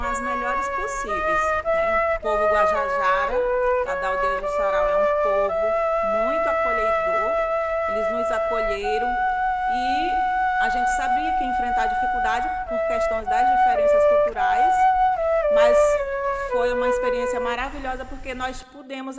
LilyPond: \new Staff \with { instrumentName = "flute" } { \time 4/4 \tempo 4 = 109 cis''2 dis''4 e''4 | dis''4 cis''4 b'4 cis''4 | d''2 e''2~ | e''1 |
fis''1~ | fis''2. e''4 | fis''4 d''4 fis''4. e''8 | d''4 cis''4 b'2 | }